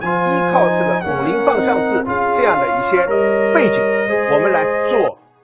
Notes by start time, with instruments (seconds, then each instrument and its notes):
0.00 tuba F3, trombone F4, horn C5, trumpet G#5
0.52 trombone D#4
1.01 tuba A#3, trombone C#4, trumpet F#5
1.07 horn A#4
1.53 tuba C4, trombone D#4
2.05 tuba C#4, trombone F4, horn G#4, trumpet F5
2.56 horn C#5
3.06 tuba G3, trombone A#4, trumpet D#5
4.07 tuba G#3, trombone G#4, horn C5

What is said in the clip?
依靠这个武林放相志这样的一些背景，我们来做，